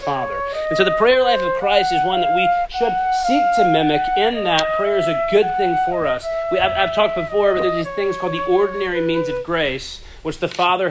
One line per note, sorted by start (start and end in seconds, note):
0.00 0.53 C#5
0.53 1.07 D#5
1.09 1.60 C5
1.60 2.12 F#5
2.12 2.66 F5
2.71 3.23 F#5
3.23 3.77 F5
3.77 4.31 F#5
4.32 4.85 D#5
4.85 5.39 E5
5.39 5.91 F#5
5.91 6.18 D#5
6.22 7.29 E5
7.29 7.83 D#5
7.83 8.91 C#5
8.92 9.46 B4